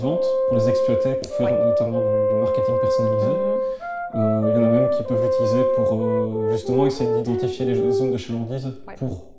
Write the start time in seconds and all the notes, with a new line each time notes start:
0.00 C5
1.29 D5
1.91 C5
3.80 F5
4.12 E5
4.42 D5
5.04 C5
5.98 B4
6.31 A4
6.63 G4
6.96 A4
7.25 F#4
7.58 G4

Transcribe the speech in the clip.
vente pour les exploiter, pour faire notamment du, du marketing personnalisé. Mhm. Euh, il y en a même qui peuvent l'utiliser pour euh, justement essayer d'identifier les zones de chalandise pour